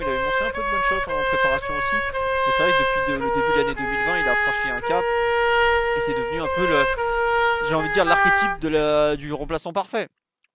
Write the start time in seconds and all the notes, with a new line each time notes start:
0.00 C5
0.53 C#5
1.08 C5
1.61 C#5
2.12 C5
3.19 A#4
3.76 G#4
4.82 A#4
6.43 C5
6.96 A#4
7.77 G#4
8.04 G4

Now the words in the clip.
Il avait montré un peu de bonnes choses en préparation aussi. Mais c'est vrai que depuis le début de l'année 2020, il a franchi un cap. Et c'est devenu un peu le, j'ai envie de dire, l'archétype du remplaçant parfait.